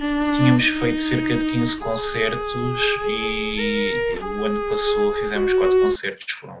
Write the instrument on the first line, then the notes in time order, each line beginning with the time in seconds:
viola
0.00 D4
0.59 D#4
1.80 G#4
3.58 A#4
4.21 G#4
5.35 F#4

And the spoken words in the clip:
tínhamos feito cerca de 15 concertos e o ano que passou fizemos quatro concertos, foram